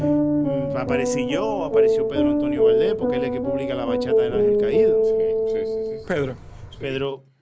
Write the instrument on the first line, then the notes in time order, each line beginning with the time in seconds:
tuba
0.00 D4
0.43 C#4
0.87 B3
1.29 C#4
1.71 A3
2.15 D4
2.56 A3
3.01 B3
3.43 C#4
3.86 B3
4.08 A3
4.32 G#3
4.71 A3